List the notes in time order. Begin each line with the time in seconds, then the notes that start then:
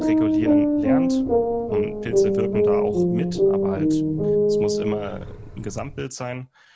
0.00 D#4
0.45 D4
0.84 C4
1.28 A#3
1.68 G#3
2.11 G3
2.52 G#3
2.93 F3
3.37 G3
3.75 D#3
4.18 G#3